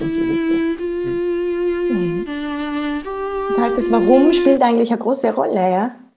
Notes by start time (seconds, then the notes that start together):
0.00 E4
0.78 F4
2.26 D4
3.04 G4
3.79 F4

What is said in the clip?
Und sowieso. Hm. Mhm. Das heißt, das Warum spielt eigentlich eine große Rolle, ja?